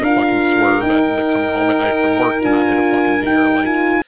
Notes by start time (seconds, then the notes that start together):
0.00 D4 F4 A#4 F5
0.80 D#4 G5
2.40 D4 F4 G#5
3.22 D#4 G5
3.65 F4 G#5